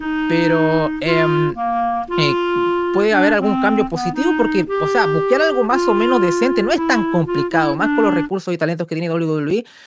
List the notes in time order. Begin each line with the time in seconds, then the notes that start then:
0.00 D#4
1.04 F4
1.54 A#3
2.07 F4
3.10 D4
3.38 C4
3.91 B3
4.13 D#4
4.66 G4
5.70 F4
6.73 E4
7.24 F4
7.50 E4
7.77 D4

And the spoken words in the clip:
Pero em, eh, puede haber algún cambio positivo porque, o sea, buquear algo más o menos decente no es tan complicado, más con los recursos y talentos que tiene WWE.